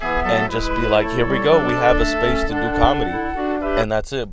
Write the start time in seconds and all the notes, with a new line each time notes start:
0.00 E3 B3 G#4 E5
0.23 F#3 A4
0.48 G#3 E4 B4
0.99 A3 A4 C#5
1.26 G3
1.49 F#3 D4 D5
1.73 D3
1.98 A3 E5
2.21 C#4
2.45 D3 D4 F#5
3.09 E4
3.34 D4 F#4
3.61 G4 B4 E5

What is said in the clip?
and just be like, "Here we go. We have a space to do comedy." And that's it.